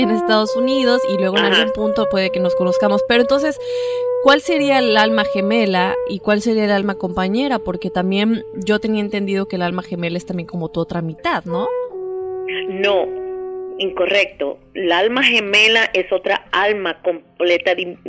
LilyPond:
\new Staff \with { instrumentName = "horn" } { \time 4/4 \tempo 4 = 136 f'4 c''2 ais'8 c''8 | cis''4 c''2 cis''4 | b'2 cis''2~ | cis''4 b'4 a'2~ |
a'1~ | a'1~ | a'2 b'4 fis'4~ | fis'1 | }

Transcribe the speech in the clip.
en Estados Unidos y luego en Ajá. algún punto puede que nos conozcamos. Pero entonces, ¿cuál sería el alma gemela y cuál sería el alma compañera? Porque también yo tenía entendido que el alma gemela es también como tu otra mitad, ¿no? No, incorrecto. La alma gemela es otra alma completa